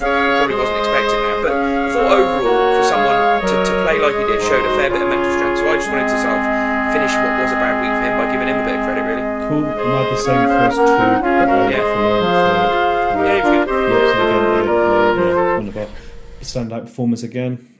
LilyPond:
<<
  \new Staff \with { instrumentName = "flute" } { \time 4/4 \tempo 4 = 123 f''4 dis''2 f''4~ | f''4 fis''4 f''4 dis''4~ | dis''2 cis''2 | dis''1~ |
dis''1~ | dis''4 f''4 fis''4 f''4 | dis''4 f''2. | dis''2 d''4 c''4 | }
  \new Staff \with { instrumentName = "oboe" } { \time 4/4 cis''4 c''2 cis''4~ | cis''1~ | cis''4 c''4 gis'2~ | gis'1~ |
gis'1 | c''4 cis''8 c''8 ais'4 gis'8 ais'8 | c''2. ais'4 | c''2 ais'4. a'8 | }
  \new Staff \with { instrumentName = "clarinet" } { \time 4/4 gis'1~ | gis'4 fis'4 gis'4 ais'4 | gis'4. fis'8 f'2 | c'1~ |
c'1 | gis'2 cis'8 dis'8 f'8 fis'8 | gis'2. g'8 f'8 | g'4 f'2. | }
  \new Staff \with { instrumentName = "bassoon" } { \time 4/4 cis'4 gis2 cis'4 | c'4 ais4 gis4 fis4 | gis4 gis,4 cis2 | gis1~ |
gis1~ | gis4 cis'4 ais8 c'8 cis'4 | gis4 f4 f'4 dis'8 d'8 | c'8 ais8 a4 ais4 f4 | }
>>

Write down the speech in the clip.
he probably wasn't expecting that. But I thought overall, for someone to, to play like he did, showed a fair bit of mental strength. So I just wanted to sort of finish what was a bad week for him by giving him a bit of credit, really. Cool. I had the same first two, but I went Yeah. for Laurent third. Uh, Yeah, he was good. Yeah, Yeah. so again, again, Laurent, yeah, one of our standout performers again.